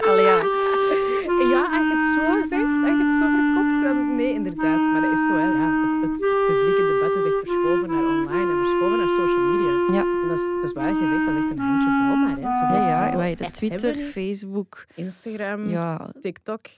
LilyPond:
\new Staff \with { instrumentName = "clarinet" } { \time 4/4 \tempo 4 = 145 a'4 g'2 f'4 | dis'2 d'2~ | d'2. dis'4~ | dis'2. g'4~ |
g'2 f'4 e'4 | f'1~ | f'2 dis'2 | cis'2 b2 | }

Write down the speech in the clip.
Allee, ja. Ja, als je het zo zegt, als je het zo verkopt, dan nee, inderdaad. Maar dat is zo, hè. Ja, het, het publieke debat is echt verschoven naar online en verschoven naar social media. Ja. En dat is, dat is waar je zegt, dat is echt een handje vol maar, hè. Ja, Zoveel, ja, wij hebben Twitter. Facebook, Instagram, ja, TikTok.